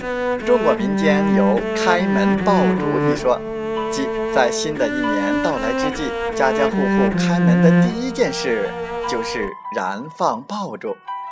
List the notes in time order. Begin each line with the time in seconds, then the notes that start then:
0.00 B3
0.41 A3
0.78 G3
1.59 A3
1.98 G3
2.40 F#3
2.77 D3
3.18 A3
4.77 D4
5.53 C4
5.95 A#3
6.33 A3
6.71 G3
7.13 F3
7.90 A#3